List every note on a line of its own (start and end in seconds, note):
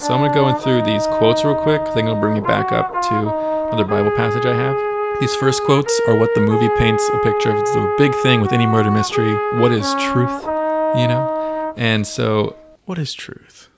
0.00 0.62 D4
0.62 2.41 D#4
2.44 2.57 F4
2.57 2.90 F#4
2.93 3.23 F4
3.23 3.88 D#4
3.88 5.84 G#4
5.85 6.50 A#4
6.50 8.44 G#4
8.44 9.09 F#4
9.11 9.76 G#4
9.77 10.42 C#4
10.45 11.76 D#4